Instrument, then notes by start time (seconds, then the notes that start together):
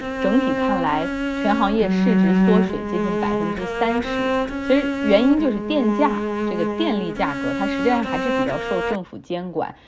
cello
0.00 C4
0.87 C#4
1.81 F#3
2.67 G#3
3.57 A#3
4.03 C4
4.48 C#4
5.38 G#3
7.16 C#4
8.03 C4
8.50 A#3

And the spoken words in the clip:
整体看来，全行业市值缩水接近百分之三十。其实原因就是电价。这个电力价格，它实际上还是比较受政府监管。